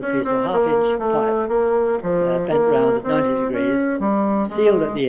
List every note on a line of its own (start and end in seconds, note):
0.01 0.24 C#4
0.24 0.49 C4
0.52 0.99 A#3
0.99 1.48 A3
1.48 1.98 A#3
2.02 2.49 F3
2.49 2.99 A#3
3.03 3.51 C4
3.51 3.99 C#4
3.99 4.48 G3
4.48 4.98 G#3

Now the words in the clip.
a piece of half-inch pipe uh, bent round at 90 degrees, sealed at the